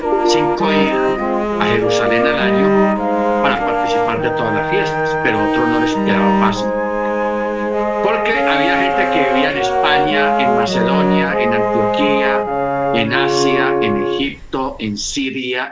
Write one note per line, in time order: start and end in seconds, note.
0.00 0.59 A#3
0.00 0.58 D4
0.00 0.60 F4
0.00 0.59 A#4
0.58 0.88 G3
0.58 1.16 D#4
0.58 0.89 A#4
0.58 1.77 D#5
0.89 1.19 C4
0.89 1.16 G4
1.16 1.78 G#3
1.16 1.46 C4
1.16 1.46 F4
1.47 1.76 F3
1.47 2.05 G#4
1.78 2.38 A#3
1.78 2.68 A#3
1.78 2.37 D5
2.05 2.34 F4
2.35 2.96 G3
2.35 2.94 G4
2.35 2.96 D#5
2.68 3.55 D#4
2.96 3.56 G#3
2.96 3.55 C5
2.96 4.17 F5
3.55 4.17 A#3
3.55 4.14 D4
3.55 6.53 A#4
4.16 5.35 D#3
4.16 7.71 D#4
4.16 5.92 G5
5.35 5.94 D#4
5.92 6.52 G3
5.92 6.51 A#5
6.52 8.31 G#3
6.52 8.31 C5
6.52 7.71 G#5
7.71 9.49 G#4
7.71 8.31 D#5
8.31 8.91 C#4
8.31 11.28 C#5
8.31 9.52 F5
8.91 9.50 C4
9.49 10.08 A#3
9.49 10.09 F#4
9.49 10.11 F#5
10.08 10.67 G#3
10.08 10.69 G#4
10.08 10.67 F5
10.67 11.26 F#3
10.67 11.29 A#4
10.67 12.45 D#5
11.28 12.46 G#3
11.28 13.07 G#4
11.28 12.46 C5
12.45 14.24 C#3
12.45 13.05 C#5
12.45 13.04 F5
13.05 14.27 F4
13.05 14.24 G#4
13.05 14.24 C#5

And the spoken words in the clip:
cinco idas a Jerusalén al año para participar de todas las fiestas, pero a otros no les quedaba fácil. Porque había gente que vivía en España, en Macedonia, en Antioquía, en Asia, en Egipto, en Siria,